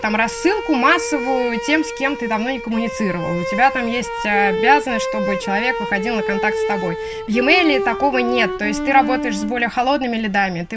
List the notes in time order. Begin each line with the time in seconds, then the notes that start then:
0.00 A#4
2.71 C5
4.01 A#4
4.31 A4
4.87 C5
5.41 A#4
5.94 A4
7.32 G4
8.12 F#4
8.61 D4